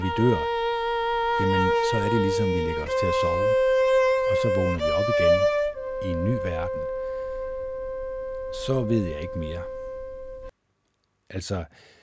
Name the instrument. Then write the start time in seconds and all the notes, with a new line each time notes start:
violin
0.00 A#4
2.87 C5
4.79 D5
5.74 C5